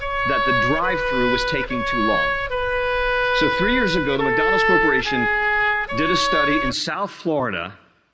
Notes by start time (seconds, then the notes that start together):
0.00 C#5
0.82 B4
1.69 C#5
2.50 B4
4.18 A4
5.05 G#4
5.88 C#5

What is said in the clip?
that the drive through was taking too long. So three years ago, the McDonald's Corporation did a study in South Florida